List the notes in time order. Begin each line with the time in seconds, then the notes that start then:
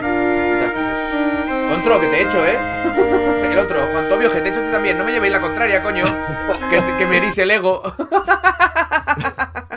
0.00 D4 F4 A#4 F5
0.72 D#4 G5
1.10 D4
1.46 C4 C5
1.82 A#3
2.22 G#3 F5
2.93 A#3 D4 A#4
3.67 D#3 D#4 G5
5.85 D#4
6.57 C4 C5 G#5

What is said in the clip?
Fantástico. Contro, que te he hecho, ¿eh? El otro, Juan Tobio, que te he hecho a ti también. No me llevéis la contraria, coño. Que, que me herís el ego.